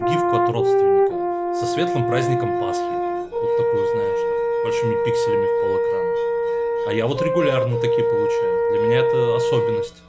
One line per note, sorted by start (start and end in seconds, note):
0.00 0.54 F4
0.55 1.10 G4
1.10 3.30 F4
3.32 7.14 A#4
7.14 7.69 C5
7.71 9.91 A#4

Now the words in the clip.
гифку от родственника со светлым праздником Пасхи. Вот такую, знаешь, там, большими пикселями в пол. А я вот регулярно такие получаю. Для меня это особенность